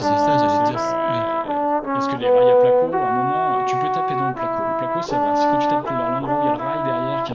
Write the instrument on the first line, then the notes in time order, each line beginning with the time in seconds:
trombone
0.00 D4
0.73 E4
1.46 D4
1.83 C#4
2.20 B3
2.92 F#4
4.35 E4
5.10 D4
5.85 E4
6.26 D4
6.58 E4